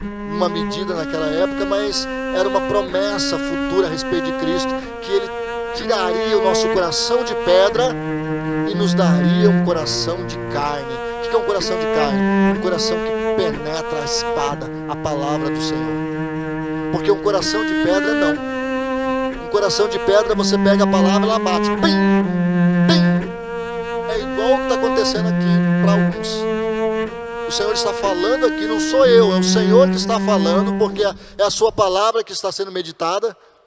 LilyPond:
\new Staff \with { instrumentName = "cello" } { \time 4/4 \tempo 4 = 62 gis4 cis'4 c'4 cis'4 | c'4 ais4 a4 ais4 | dis4 f4 ais,4 ais4 | a8 g8 a4 ais4 dis4~ |
dis2 dis'8 d'8 c'4 | ais4 g4 gis8 g8 f4 | ais4 c'4 f4 a4 | ais4 dis'4 fis4 g4 | }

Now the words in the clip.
numa medida naquela época, mas era uma promessa futura a respeito de Cristo, que Ele tiraria o nosso coração de pedra e nos daria um coração de carne. O que é um coração de carne? Um coração que penetra a espada, a palavra do Senhor. Porque um coração de pedra, não. Um coração de pedra, você pega a palavra e ela bate. Pim, pim. É igual o que está acontecendo aqui para alguns. O Senhor está falando aqui, não sou eu, é o Senhor que está falando, porque é a sua palavra que está sendo meditada.